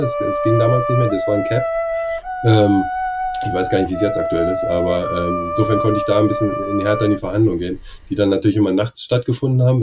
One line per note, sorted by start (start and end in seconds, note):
0.00 1.09 D5
1.09 2.20 E5
2.22 3.89 F#5
3.90 4.99 E5
4.99 7.22 D5